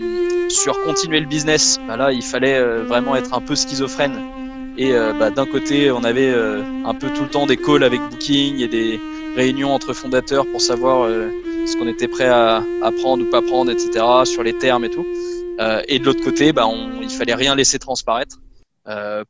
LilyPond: \new Staff \with { instrumentName = "viola" } { \time 4/4 \tempo 4 = 109 f'4 g'4 c'2~ | c'4 b4 c'2~ | c'8. d'4 dis'4 c'4~ c'16~ | c'8. d'8 dis'8 f'8 d'8 dis'4~ dis'16~ |
dis'2~ dis'8. f'4~ f'16~ | f'8. e'4 f'2~ f'16~ | f'1~ | f'4 e'4 c'2 | }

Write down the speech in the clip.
sur continuer le business, bah là, il fallait euh, vraiment être un peu schizophrène et euh, bah, d'un côté, on avait euh, un peu tout le temps des calls avec Booking et des réunions entre fondateurs pour savoir euh, ce qu'on était prêt à, prendre ou pas prendre, etc., sur les termes et tout. et de l'autre côté, bah, il fallait rien laisser transparaître